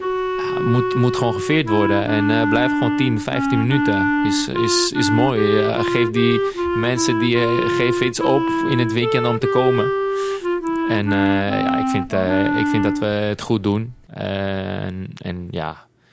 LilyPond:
\new Staff \with { instrumentName = "clarinet" } { \time 4/4 \tempo 4 = 147 fis'1 | e'4 d'2. | cis'4 d'2 f'4 | d'4 g'4 f'4 g'4 |
f'4 e'4 f'2 | e'2 a'4 g'4~ | g'4. f'8 e'4 d'4 | c'4. a8 d'2 | }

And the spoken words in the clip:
ja, moet, moet gewoon geveerd worden. En eh, blijf gewoon 10, 15 minuten. Is, is, is mooi. Eh, geef die mensen die eh, geven iets op in het weekend om te komen. En eh, ja, ik vind, eh, ik vind dat we het goed doen. Eh, en, en ja,